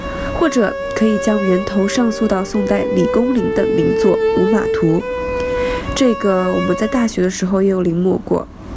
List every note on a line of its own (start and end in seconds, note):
0.00 2.50 C#5
2.53 3.36 B4
3.36 4.99 A4
4.99 5.83 B4
5.84 7.09 C#5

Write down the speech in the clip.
或者可以将源头上溯到宋代李公麟的名作《五马图》，这个我们在大学的时候也有临摹过，